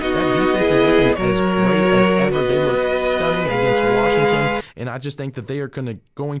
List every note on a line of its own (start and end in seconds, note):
0.00 1.16 B3
0.00 0.58 D#4
0.00 0.58 F#4
0.00 1.14 D#5
0.58 1.17 E4
0.58 1.15 G#4
1.14 2.30 F#3
1.14 3.45 F#4
1.14 2.31 A#4
1.14 2.30 C#5
2.30 3.45 B3
2.30 4.61 B4
2.30 3.48 D#5
3.45 4.61 G#3
3.45 4.60 G#4
3.45 4.61 F5